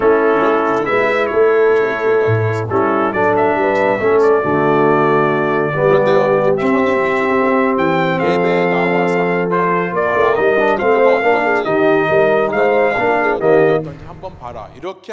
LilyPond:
<<
  \new Staff \with { instrumentName = "trumpet" } { \time 4/4 \tempo 4 = 139 a'2 e''4 cis''4~ | cis''2~ cis''16 a'4 d''8 e''16~ | e''4.~ e''16 d''2~ d''16~ | d''2.~ d''16 e''8.~ |
e''2 g''4 f''4~ | f''2 c''4 d''4 | dis''4 f''2 dis''4~ | dis''4 f''2 dis''4 | }
  \new Staff \with { instrumentName = "horn" } { \time 4/4 e'2 b'4 a'4~ | a'2~ a'16 e'4 a'8.~ | a'16 b'4 a'4 fis'4.~ fis'16~ | fis'4~ fis'16 g'2~ g'8.~ |
g'2. a'4~ | a'2. ais'4~ | ais'4 c''4 ais'8 gis'8 g'4 | ais'4 c''4 ais'8 gis'8 g'4 | }
  \new Staff \with { instrumentName = "trombone" } { \time 4/4 cis'2 e'2~ | e'2~ e'16 cis'4 d'8.~ | d'4~ d'16 cis'4 a4.~ a16~ | a4~ a16 b2 c'8.~ |
c'1~ | c'2 f'2 | dis'8 d'8 c'4 d'4 dis'4~ | dis'2 d'4 ais4 | }
  \new Staff \with { instrumentName = "tuba" } { \time 4/4 a2 gis4 a4~ | a4~ a16 a,4 g4 fis8.~ | fis16 g4 a4 d4.~ d16~ | d4~ d16 g2 c'8.~ |
c'2 e4 f4~ | f2. ais8 a8 | g4 a4 ais4 dis4 | g4 gis4 ais4 dis4 | }
>>